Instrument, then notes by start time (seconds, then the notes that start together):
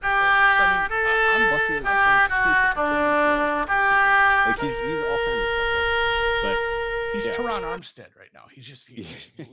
oboe
0.02 G4
0.89 A4
1.84 G4
2.29 F#4
2.75 D4
3.67 G4
4.57 A#4